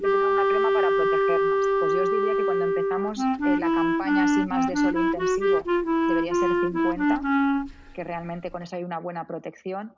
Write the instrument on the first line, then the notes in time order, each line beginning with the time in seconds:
clarinet
0.00 G4
3.14 C4
3.38 D4
3.59 E4
4.02 D4
4.48 C4
4.71 D4
4.92 E4
5.16 F#4
5.38 G4
5.65 F4
5.83 E4
6.27 F4
6.71 E4
6.95 D4
7.20 C#4